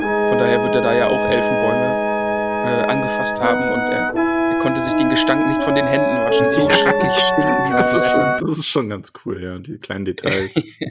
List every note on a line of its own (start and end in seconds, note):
0.00 3.40 G#3
0.00 4.13 D#4
0.00 5.55 B4
0.00 3.39 G#5
3.40 4.11 B3
3.40 4.12 F#5
4.13 4.85 E4
4.13 6.29 E4
4.13 6.65 G#5
4.85 5.56 D#4
5.56 6.27 C#4
5.56 7.70 C#5
6.27 6.62 A3
6.27 6.99 C#4
6.64 6.99 G#3
6.64 7.70 A5
6.99 7.69 F#3
6.99 8.40 F#4
7.69 8.40 B3
7.69 8.40 D#5
7.69 8.40 F#5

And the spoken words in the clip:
Von daher wird er da ja auch Elfenbäume, äh, angefasst haben und er er konnte sich den Gestank nicht von den Händen waschen. So Ja, schrecklich stinken diese das ist, Blätter. schon, das ist schon ganz cool, ja, die kleinen Details.